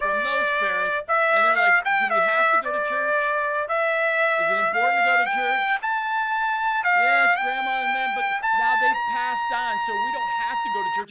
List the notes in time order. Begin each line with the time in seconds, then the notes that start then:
0.00 D5
1.07 E5
1.55 F5
1.84 G5
2.10 E5
2.64 D5
3.68 E5
4.73 F5
5.25 G5
5.82 A5
6.83 F5
7.35 G5
8.42 A5
8.94 A#5